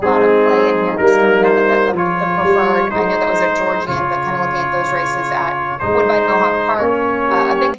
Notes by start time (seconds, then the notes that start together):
0.00 G#3 C4 D#4 G#4
0.97 G3 A#3 A#4
1.44 C5
1.92 F3 F4 G#4 C#5
2.43 G3
2.90 G#3 D#4 C5
3.85 C#3 F4 C#5
5.79 G#3 D#4 C5
6.77 A#3 C#4 C#5
7.27 G4